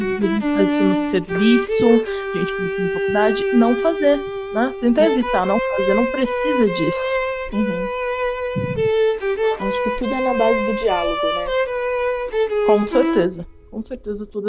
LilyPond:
\new Staff \with { instrumentName = "violin" } { \time 4/4 \tempo 4 = 144 fis'8 e'8 d'2 g'4 | a'4 g'2.~ | g'1 | a'8 b'8 c''2 b'4 |
c''2 b'2~ | b'4 a'4 g'8 a'8 b'4 | c''2 d''4. c''8 | b'4. a'8 gis'4 e'4 | }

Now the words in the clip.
gente faz isso no serviço, a gente faz isso na faculdade, não fazer, né? Tentar evitar, não fazer, não precisa disso. Uhum. Acho que tudo é na base do diálogo, né? Com certeza. Com certeza tudo